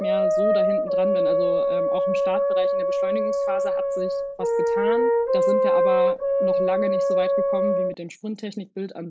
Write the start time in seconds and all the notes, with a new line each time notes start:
0.00 D#5
0.87 C#5
4.39 A#4
5.27 C5
6.18 C#5